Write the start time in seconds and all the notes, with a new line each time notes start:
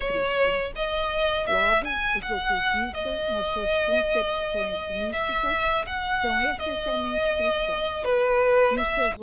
0.00 C#5
0.75 D#5
1.46 E5
1.84 G#5
2.22 F#5
2.93 D#5
5.12 E5
5.86 F#5
6.59 D#5
8.04 B4
8.77 E5